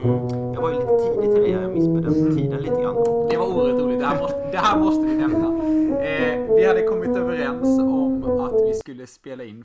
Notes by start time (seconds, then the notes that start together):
0.02 B2
0.58 B3
0.86 A#3
1.16 G#3
1.47 F#3
1.74 E3
2.06 D#3
2.35 C#3
2.66 B3
2.93 A#3
3.54 B3
4.07 C#4
4.71 D#4
5.32 E4
5.57 D#4
5.89 C#4
6.18 B3
6.47 A3
7.04 B3
7.61 C4
8.25 B3
8.51 A3